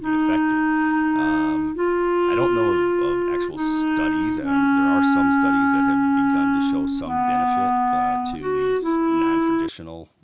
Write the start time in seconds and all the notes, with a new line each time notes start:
0.00 D#4
1.74 F4
3.53 D#4
4.41 C#4
7.04 B3
8.39 F#4
8.81 E4